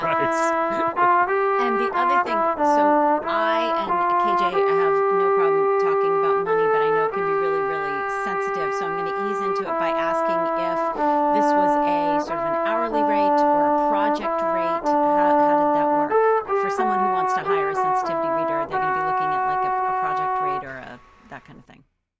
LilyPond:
\new Staff \with { instrumentName = "trombone" } { \time 4/4 \tempo 4 = 93 e'4. f'8 g'4 f'8 e'8 | d'4 e'4 f'4 g'4~ | g'2 a'4 g'4~ | g'2. e'4~ |
e'4 d'2 e'4 | d'2 e'4 d'4~ | d'4 a'8 g'8 fis'4 g'8 fis'8 | e'4 fis'2. | }